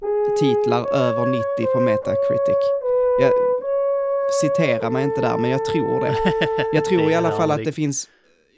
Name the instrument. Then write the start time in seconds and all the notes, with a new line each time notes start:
horn
0.01 G#4
0.82 C#5
1.61 C5
2.03 C#5
2.81 B4
3.61 C#5
4.80 A4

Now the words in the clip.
titlar över 90 på Metacritic. Jag citerar mig inte där, men jag tror det. Jag tror i alla fall att det finns,